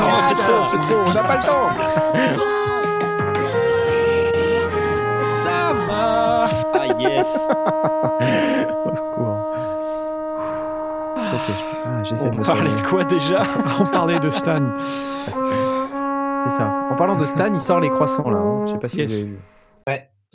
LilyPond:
\new Staff \with { instrumentName = "trombone" } { \time 4/4 \tempo 4 = 102 f'2 fis'8 f'8 dis'4 | gis'2 ais'2 | gis'2 dis'2~ | dis'1~ |
dis'1~ | dis'4 cis'2.~ | cis'2 c'4 cis'4~ | cis'2 c'4 gis4 | }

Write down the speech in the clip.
c'est trop, c'est trop, on n'a pas le temps. Ça va Ah yes Au secours. Ok. Ah, j'essaie de On me parlait soigner. de quoi déjà On parlait de Stan. C'est ça. En parlant de Stan, il sort les croissants là. hein. Je sais pas si Yes. vous avez vu. Ouais.